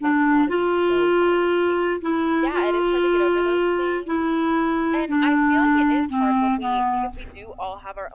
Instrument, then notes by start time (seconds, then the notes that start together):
clarinet
0.00 D4
0.48 F4
2.01 E4
2.51 F4
4.06 E4
5.08 D4
6.09 C4
6.59 B3